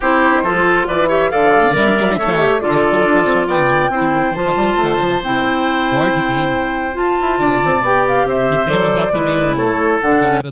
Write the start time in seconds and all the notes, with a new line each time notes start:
0.00 C4 E4 G4 C5
0.43 F3 F4 A4
0.86 E3 B4 D5
1.08 G4 C#5 E5
1.30 D3 A4 D5 F5
1.70 G3 A#4 E5
2.17 A3 A4 C#5
2.38 G4
2.60 D3 F4 A4 D5
3.04 D4
3.24 C4
3.47 B3 D5 G5
3.89 C4 E4 C5
4.34 F3 F4 A5
4.56 G3
4.76 A3
5.01 F3
5.22 C4 E4 G5
6.92 F4 A5
7.21 E4
7.39 D4 D5
7.64 C4
7.81 B3 G4 G5
8.07 F5
8.25 C4 C5 E5
8.66 F#3 A4 D5
9.12 G#3 E4 B4
9.55 A3 A4 C#5
10.00 D3 D4 F#5
10.23 C#4